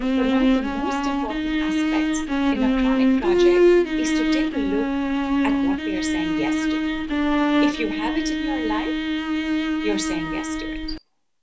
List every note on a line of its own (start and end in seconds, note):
0.00 0.63 C4
0.63 1.27 C#4
1.29 2.26 D#4
2.28 2.55 C#4
2.55 3.20 C4
3.23 3.85 F4
3.85 4.50 D#4
4.52 5.77 C#4
5.77 7.06 D#4
7.09 7.73 D4
7.73 10.96 D#4